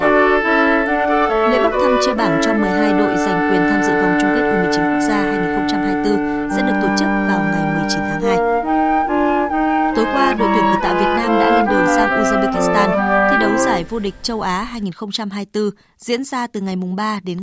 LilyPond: <<
  \new Staff \with { instrumentName = "flute" } { \time 4/4 \tempo 4 = 139 d''4 e''4 fis''4 e''4 | d''4 e''4 fis''2~ | fis''1~ | fis''2. g''4~ |
g''2. f''4 | g''4 gis''4 g''4 gis''4 | ais''4 gis''4 f''4 g''8 f''8 | e''4 d''2 c''4 | }
  \new Staff \with { instrumentName = "oboe" } { \time 4/4 a'2~ a'8 d''8 cis''4 | b'4 a'2.~ | a'1~ | a'2. ais'4~ |
ais'1~ | ais'2. c''4 | cis''4 b'4 c''4 g'4~ | g'4 a'4 g'2 | }
  \new Staff \with { instrumentName = "clarinet" } { \time 4/4 fis'4 e'4 d'8 a'4 g'8 | fis'4 e'4 d'2~ | d'1~ | d'1~ |
d'1 | dis'4 f'4 dis'4. f'8 | e'4 f'4 e'4 d'4 | c'4. b16 a16 b4 e'4 | }
  \new Staff \with { instrumentName = "bassoon" } { \time 4/4 d'4 cis'4 d'4 a4 | b4 cis'4 d'2 | d1~ | d2. g4~ |
g2. ais4 | dis'4 d'4 dis'4 gis4 | g4 gis4 a4 b4 | c'4 f4 g4 c4 | }
>>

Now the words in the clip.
ha. Lễ bốc thăm chia bảng cho 12 đội giành quyền tham dự vòng chung kết U19 quốc gia 2024 sẽ được tổ chức vào ngày 19 tháng 2. Tối qua, đội tuyển cử tạ Việt Nam đã lên đường sang Uzbekistan thi đấu giải vô địch châu Á 2024 diễn ra từ ngày mùng 3 đến